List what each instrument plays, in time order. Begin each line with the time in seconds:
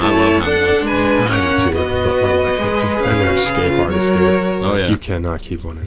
0.00 cello A3, viola E4, violin C#5 A5
0.41 cello D4, viola D4, violin A4 F#5
0.81 cello G#3, violin B4 G#5
1.26 cello A#3, viola C#4, violin C#5 F#5
1.72 cello B3, viola F#4, violin B4 D#5
2.57 cello G#3, viola G#4
2.99 cello C#4, violin F5
3.24 viola F#4
3.44 cello C#3, viola G#4
3.68 viola F4
3.86 cello F#3, viola F#4, violin A#4 C#5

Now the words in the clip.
I love hound dogs. I do too, but my wife hates them, and they're escape artists, dude. Oh, Like, yeah. you cannot keep one in